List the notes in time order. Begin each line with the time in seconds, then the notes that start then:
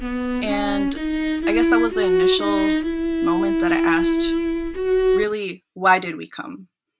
0.00 B3
0.46 C#4
0.95 D#4
1.42 E4
1.91 F#4
2.39 D#4
2.83 E4
4.75 F#4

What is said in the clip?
And I guess that was the initial moment that I asked, really, why did we come?